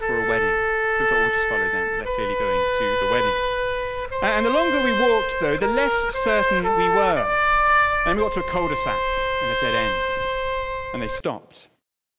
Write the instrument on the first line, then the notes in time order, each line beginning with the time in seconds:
oboe
0.00 A4
2.04 B4
4.10 C5
5.61 A#4
6.13 C5
6.62 A4
7.16 D5
8.17 C5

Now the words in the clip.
for a wedding. So we thought we'll just follow them. They're clearly going to the wedding. And the longer we walked, though, the less certain we were. And we got to a cul de sac and a dead end. And they stopped.